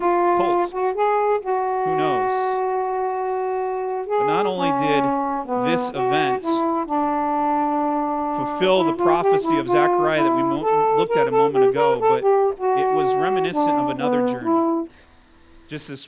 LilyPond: \new Staff \with { instrumentName = "saxophone" } { \time 4/4 \tempo 4 = 129 f'4. fis'8 gis'4 fis'4~ | fis'1~ | fis'8. gis'4 cis'2 b16~ | b8. fis'4 e'4 d'4~ d'16~ |
d'2~ d'8. e'8 f'8 g'16~ | g'16 e'8 f'4 e'4 a'4 ais'16~ | ais'16 a'8 g'8 ais'8 a'8 g'8. fis'4~ | fis'4 d'4 b4 e'4 | }